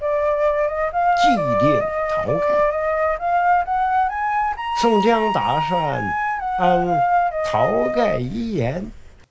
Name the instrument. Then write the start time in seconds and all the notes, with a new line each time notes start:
flute
0.00 D5
0.67 D#5
0.92 F5
1.36 D5
1.80 D#5
2.26 D5
2.71 D#5
3.19 F5
3.65 F#5
4.08 G#5
4.56 A#5
5.93 G#5
6.39 F#5
6.85 F5
7.30 D#5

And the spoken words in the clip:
祭奠晁盖。宋江打算按晁盖遗言，